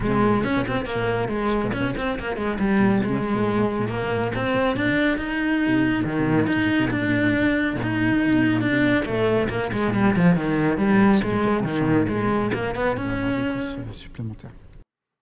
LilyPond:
\new Staff \with { instrumentName = "cello" } { \time 4/4 \tempo 4 = 139 gis4 cis'8 c'8 ais4 gis4 | cis'8 c'8 ais8 gis8 g4 gis4~ | gis4 ais4 c'4 d'4 | dis'2 dis4 dis'4 |
d'2 dis'2 | d'4 a4 ais8 gis8 g8 f8 | dis4 g4 gis4 dis4 | gis4 ais8 b8 cis'2 | }